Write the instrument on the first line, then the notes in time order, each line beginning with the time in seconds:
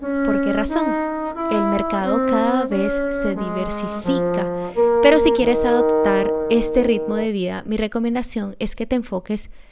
bassoon
0.00 C#4
0.68 D#4
1.35 E4
2.03 C4
2.69 C#4
3.35 G#3
4.04 F3
4.75 A#3
5.41 D#3